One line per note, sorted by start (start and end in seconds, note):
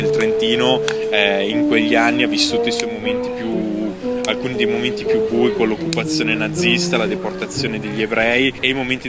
0.00 1.51 A3
1.51 2.50 D4
2.50 3.00 A#3
3.02 3.51 B3
3.51 4.02 F#3
4.02 4.52 B3
4.52 5.03 G#3
5.04 5.29 A3
5.30 5.53 G#3
5.53 5.77 F#3
5.77 6.01 E3
6.01 6.51 D#3
6.55 7.03 F3
7.03 7.54 F#3
7.56 8.06 C#3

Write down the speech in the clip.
il Trentino eh, in quegli anni ha vissuto i suoi momenti più alcuni dei momenti più bui con l'occupazione nazista, la deportazione degli ebrei e i momenti